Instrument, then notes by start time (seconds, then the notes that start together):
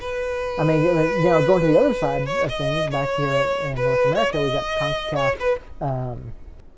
violin
0.00 B4
2.26 C#5
2.48 D#5
2.91 C#5
3.76 B4
4.15 C#5
4.32 D#5
5.15 C#5
5.39 B4